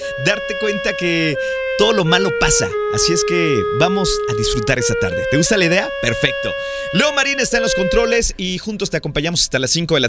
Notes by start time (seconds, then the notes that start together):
0.00 C#5
1.33 C5
2.04 A#4
2.69 G#4
4.76 A#4
5.10 C5
5.45 C#5
7.51 C5